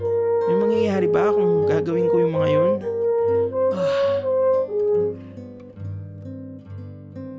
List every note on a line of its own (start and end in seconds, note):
0.00 0.91 A#4
0.91 1.85 G#4
1.89 2.32 A#4
2.32 2.79 C5
2.82 3.51 A#4
3.51 3.75 C5
3.75 4.21 C#5
4.21 4.68 C5
4.68 5.15 G#4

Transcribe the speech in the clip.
May mangyayari ba kung gagawin ko yung mga yun?